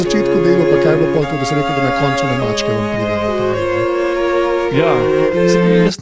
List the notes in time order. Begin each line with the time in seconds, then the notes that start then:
0.00 C#3 F4 G#4 C#5
1.21 C#4 G#4 C#5 F5
2.38 G#3 D#5
2.99 C5
3.27 F#4
3.52 A#3 F4 C#5
4.14 A#4
4.72 D#3 F#4 C5
5.32 F3 F4 A4
5.62 D#4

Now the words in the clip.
začetku delal, pa kaj je bilo pol to, da si rekel, da na koncu ne mačke vam pride? Ne vem, ne? Ja, jaz